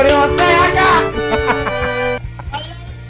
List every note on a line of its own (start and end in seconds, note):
0.00 1.12 D3
0.00 0.83 F#4
0.00 1.10 A4
0.00 0.82 D5
0.85 1.13 G4
0.85 1.12 E5
1.11 1.40 D4
1.11 1.66 A4
1.11 2.18 D5
1.11 1.66 F#5
1.40 1.67 C#4
1.66 2.18 B3
1.66 2.18 B4
1.66 2.18 G5